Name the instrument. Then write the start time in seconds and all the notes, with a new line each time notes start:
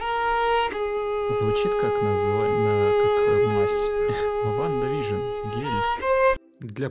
violin
0.00 A#4
0.72 G#4
5.63 A#4
6.01 C5